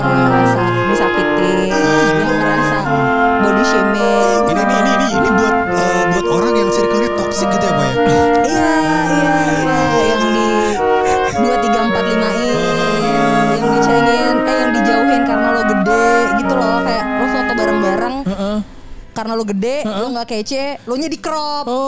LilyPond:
<<
  \new Staff \with { instrumentName = "flute" } { \time 4/4 \tempo 4 = 106 gis'8 ais'8 c''4 ais'2 | c''4 f''4 dis''4 d''4 | dis''4 f''2 d''4~ | d''4 dis''4 f''4 g''4~ |
g''2 gis''4 fis''4 | f''4 dis''2 f''4 | fis''8 f''8 dis''4 f''4 dis''4 | f''4 dis''2 cis''4 | }
  \new Staff \with { instrumentName = "oboe" } { \time 4/4 f'8 g'8 gis'2 g'4 | gis'4 f'2. | g'4 f'4 a'4 ais'4~ | ais'1~ |
ais'4 c''2 ais'8 c''8 | cis''2 c''4 cis''4 | ais'4. gis'4. fis'4 | f'4 ais'4 gis'2 | }
  \new Staff \with { instrumentName = "clarinet" } { \time 4/4 c'4 f'2 dis'4~ | dis'4 c'2 ais4~ | ais4 c'4 f'2~ | f'4 ais4 d'4 dis'4~ |
dis'2 f'4 fis'4 | gis'4 ais'4 gis'2 | cis'4 dis'4. cis'4 c'8 | cis'2 c'4 f'4 | }
  \new Staff \with { instrumentName = "bassoon" } { \time 4/4 f4. dis8 d4 dis4 | gis4 a2 ais4 | g4 a4 f4 ais4~ | ais8 gis8 g4 ais4 dis'4 |
d'4 c'8 ais8 gis4 dis4 | cis4 fis4 gis4 cis'4 | ais4 c'4 cis'4 gis4 | cis4 fis4 gis4 cis4 | }
>>